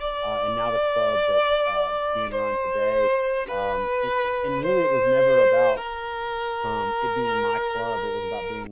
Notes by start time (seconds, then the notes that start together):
0.00 D5
2.31 C5
3.47 B4
4.63 C5
5.76 A#4